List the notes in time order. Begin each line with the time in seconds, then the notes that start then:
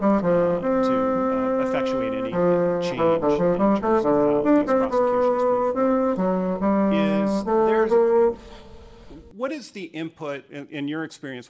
0.00 G3
0.21 F3
0.61 C4
2.31 F3
2.96 E3
3.21 D3
3.37 F3
3.57 G3
3.81 A3
4.02 D3
4.43 D4
4.67 C4
4.89 B3
5.74 C4
6.16 F#3
6.60 G3
7.44 A3
7.89 A#3